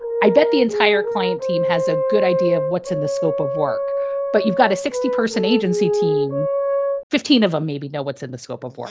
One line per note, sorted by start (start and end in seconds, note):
0.00 0.68 A#4
0.68 1.03 G#4
1.03 1.38 A#4
1.39 2.80 C5
2.83 4.91 C#5
4.91 5.26 B4
5.30 5.63 A4
5.63 6.29 G#4
6.29 7.00 C#5